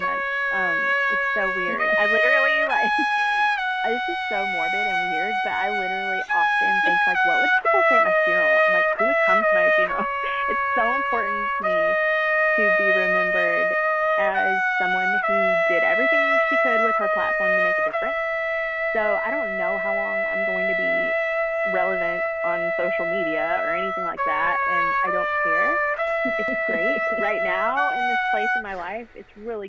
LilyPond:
\new Staff \with { instrumentName = "trumpet" } { \time 4/4 \tempo 4 = 67 cis''2 dis''4 gis''4 | fis''2. gis''4 | fis''8 e''8 dis''4 e''8 dis''8 cis''4~ | cis''4 dis''2. |
fis''4 e''2 dis''4 | e''1~ | e''2. cis''4 | d''4 e''2 fis''4 | }